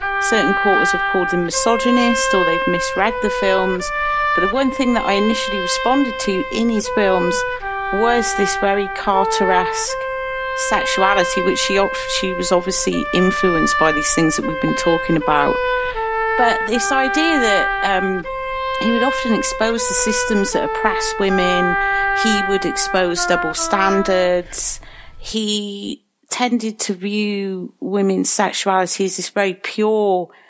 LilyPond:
\new Staff \with { instrumentName = "oboe" } { \time 4/4 \tempo 4 = 79 g'2 c''2 | b'4 d''4 c''2~ | c''4 b'4 g'2 | a'4 c''2.~ |
c''4 d''2 c''4 | b'4 a'4 g'2 | c''2 b'4 a'4 | g'2~ g'8 f'8 e'4 | }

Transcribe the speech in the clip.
certain quarters have called him misogynist or they've misread the films. But the one thing that I initially responded to in his films was this very Carter-esque sexuality, which she, she was obviously influenced by these things that we've been talking about. But this idea that, um, he would often expose the systems that oppress women. He would expose double standards. He tended to view women's sexuality as this very pure